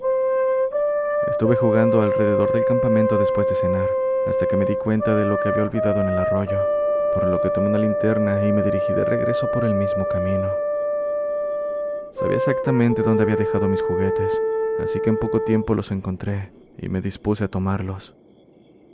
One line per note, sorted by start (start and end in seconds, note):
0.00 0.71 C5
0.71 1.43 D5
1.43 4.98 C5
4.98 5.70 D5
5.74 6.45 D#5
6.46 12.16 D5
12.16 12.65 C5
12.65 12.83 A#4
12.87 15.73 A4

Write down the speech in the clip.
Estuve jugando alrededor del campamento después de cenar, hasta que me di cuenta de lo que había olvidado en el arroyo por lo que tomé una linterna y me dirigí de regreso por el mismo camino. Sabía exactamente dónde había dejado mis juguetes, así que en poco tiempo los encontré y me dispuse a tomarlos.